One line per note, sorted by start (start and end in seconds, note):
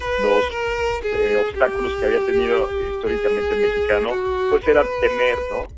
0.00 0.50 B4
0.50 1.01 A#4
1.02 1.53 G#4
1.54 3.05 G4
3.05 4.08 G#4
4.10 4.61 F#4
4.61 5.64 B4